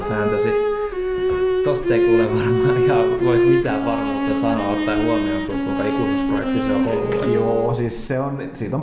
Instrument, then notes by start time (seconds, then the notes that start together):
viola
0.00 G#4
0.91 F#4
1.83 F4
2.27 F#4
3.18 F4
3.65 C#4
4.57 D#4
5.51 C#4
6.41 C4
6.88 G#3